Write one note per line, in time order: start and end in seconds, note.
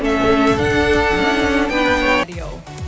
0.00 0.56 A3
0.00 0.56 C#4
0.00 1.71 A4
0.00 0.58 E5
0.56 1.12 D4
0.56 2.23 D4
0.56 1.68 F#5
1.15 1.69 C#4
1.68 2.23 B3
1.68 1.99 B4
1.68 2.23 G5
2.00 2.23 C#5